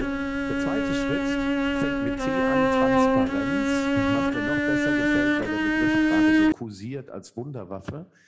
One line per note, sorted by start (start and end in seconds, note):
0.00 2.18 C#4
2.18 3.27 C4
3.27 4.32 C#4
4.32 5.41 D4
5.45 6.52 D#4